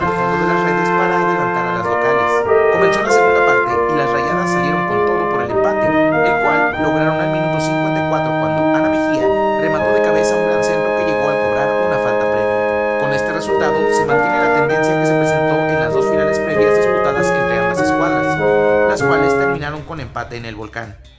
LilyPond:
<<
  \new Staff \with { instrumentName = "trumpet" } { \time 4/4 \tempo 4 = 98 c''2. d''4 | dis''4 f''4 d''2~ | d''4 dis''4 f''4 g''4~ | g''2. ais''4 |
gis''1~ | gis''2 ais''4 f''4 | g''2 dis''2 | gis''4 fis''2 f''4 | }
  \new Staff \with { instrumentName = "horn" } { \time 4/4 a'2. ais'4~ | ais'4 c''4 ais'2~ | ais'1~ | ais'1 |
c''1~ | c''2 ais'2~ | ais'2. c''4 | cis''2 c''4 gis'4 | }
  \new Staff \with { instrumentName = "trombone" } { \time 4/4 f'1 | g'4 f'2.~ | f'4 dis'4. d'8 dis'4~ | dis'1~ |
dis'1~ | dis'2. d'4 | dis'2. gis'4~ | gis'4 fis'4 dis'4 cis'4 | }
  \new Staff \with { instrumentName = "tuba" } { \time 4/4 f2. ais4 | a8 g8 a4 ais4 f4 | gis4 g8 dis8 ais4 dis4~ | dis2 dis'4 g4 |
gis1~ | gis2 g8 gis8 ais4 | dis2 g4 gis8 fis8 | f4 dis4 gis4 cis4 | }
>>